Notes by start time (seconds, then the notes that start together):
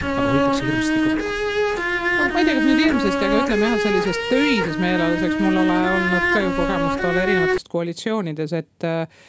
0.01 C#4
0.59 D#4
1.19 G#4
1.77 F4
2.29 D#4
2.92 C#4
3.51 G#4
4.05 A#4
4.67 D#4
5.83 F4
6.40 C#4
6.98 F#4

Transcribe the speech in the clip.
aga hoitakse hirmsasti kokku no ma ei tea, kas nüüd hirmsasti, aga ütleme jah, sellises töises meeleolus, eks mul ole olnud ka ju kogemust olla erinevates koalitsioonides, et